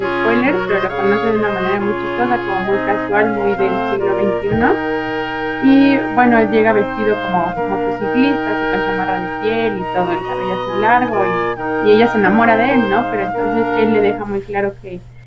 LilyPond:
<<
  \new Staff \with { instrumentName = "flute" } { \time 4/4 \tempo 4 = 135 cis''4. dis''8 f''4 dis''4 | cis''2 dis''4 f''4~ | f''4 d''4 g''2~ | g''1 |
f''2 g''2~ | g''2 ais''2 | gis''2 g''2~ | g''4 f''2. | }
  \new Staff \with { instrumentName = "oboe" } { \time 4/4 gis'4 ais'8 c''8 cis''4 c''4 | gis'2.~ gis'8 ais'8 | c''4 ais'2.~ | ais'2. c''4~ |
c''4 ais'2.~ | ais'2. dis''4~ | dis''4 d''4 ais'2 | c''2 ais'2 | }
  \new Staff \with { instrumentName = "clarinet" } { \time 4/4 f'4 fis'4 gis'4. fis'8 | f'2 dis'4 cis'4 | c'4 f'4 dis'2~ | dis'1~ |
dis'4 d'4 dis'2~ | dis'2~ dis'8 fis'4. | f'8 dis'8 f'4 dis'2~ | dis'2 d'2 | }
  \new Staff \with { instrumentName = "bassoon" } { \time 4/4 cis'4 fis4 cis4 gis4 | cis2 c'4 cis'4 | a4 ais4 dis2~ | dis4 dis'4 d'4 c'4 |
gis4 ais4 dis2~ | dis2 dis'4 b4~ | b4 ais4 dis4 dis'8 d'8 | c'8 ais8 gis4 ais2 | }
>>